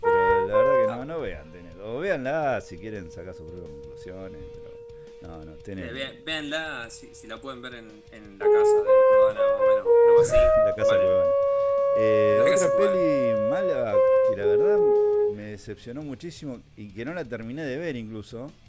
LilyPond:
\new Staff \with { instrumentName = "horn" } { \time 4/4 \tempo 4 = 125 ais'4 c''4 ais'2~ | ais'1~ | ais'1~ | ais'1~ |
ais'4. gis'4 c''4 cis''8 | c''8 ais'4 dis''4 cis''4.~ | cis''1~ | cis''4 c''4 gis'2 | }